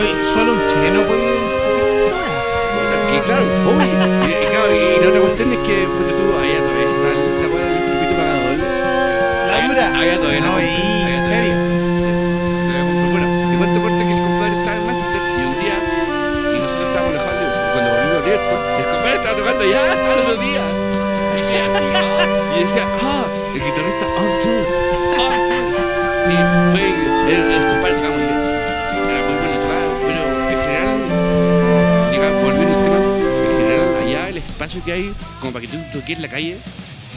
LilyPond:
<<
  \new Staff \with { instrumentName = "violin" } { \time 4/4 \tempo 4 = 56 dis''2 f''4 dis''4~ | dis''4 cis''2 f''4 | g''4. gis''4. a''4~ | a''1 |
g''4 f''4 dis''4 d''4~ | d''2 ais''4 a''4 | g''4 a''8 g''8 f''2 | e''4 d''2 c''4 | }
  \new Staff \with { instrumentName = "violin" } { \time 4/4 ais'4 c''4 cis''2 | c''4 gis'2. | cis''4 c''2.~ | c''2. d''4~ |
d''2 c''4 b'4~ | b'2 c''2 | d''4 a'2 g'4~ | g'4 a'4 g'2 | }
  \new Staff \with { instrumentName = "viola" } { \time 4/4 g'4. gis'8 ais'2 | gis'8 fis'8 f'2.~ | f'4 e'4 f'2~ | f'1 |
g'1~ | g'2. f'4~ | f'4 e'4 d'2 | c'4. b16 a16 b4 e'4 | }
  \new Staff \with { instrumentName = "cello" } { \time 4/4 dis'8 d'8 c'4 ais8 gis8 fis4 | gis4 cis2 cis'4 | c'8 ais8 c'4 f2~ | f2 f'8 e'8 d'8 c'8 |
b2 c'4 g4~ | g2 e'4 f'4~ | f'8 f8 cis'4 d'4 b4 | c'4 f4 g4 c4 | }
>>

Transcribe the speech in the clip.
oye, solo un chileno puede. Puta, que claro, oye, y, y claro, y, y la otra cuestión es que, ponte tú, allá todavía está la weá del pepito paga doble. La Allá- dura. Allá todavía la no, compran. veí, allá en serio. la compran, sí, allá todavía compran. Bueno, y cuento corto que el compadre estaba en Manchester y un día, y nosotros estábamos alejados de Liverpool, y cuando volvimos a Liverpool, el compadre estaba tocando ya al otro día. Y que así, ah, y decía, ah, el guitarrista on tour, on tour. Sí, fue el, el compadre tocamos y era muy bueno, tocaba, pero en general, llega, volviendo al tema, en general allá el espacio que hay, como para que tú toques en la calle,